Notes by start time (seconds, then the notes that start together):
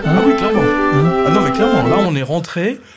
0.00 A3 C4 A4 F#5
0.27 E5
0.53 B3 D4 D5
0.77 G4
1.03 C4 E5
1.31 B3
1.56 A3 C5 F5
1.82 F3 A4 E5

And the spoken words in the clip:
hein. Ah oui, clairement. Hein ah non, mais clairement, là, on est rentré,